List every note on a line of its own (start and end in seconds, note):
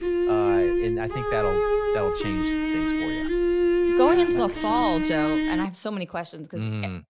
0.01 1.10 F4
1.10 2.20 G#4
2.20 3.28 D#4
3.28 4.52 F4
4.55 5.65 D#4